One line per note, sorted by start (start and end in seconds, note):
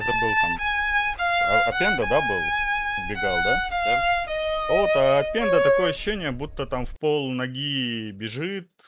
0.00 0.57 A5
0.58 1.14 G#5
1.18 1.71 F5
1.71 2.00 F#5
2.01 3.14 G#5
3.14 3.70 F#5
3.70 4.26 F5
4.26 5.40 D#5
5.40 5.96 C#5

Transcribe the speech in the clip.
забыл там, а- Апенда, да, был? Убегал, да? Да? Вот, а Пенда такое ощущение, будто там в пол ноги бежит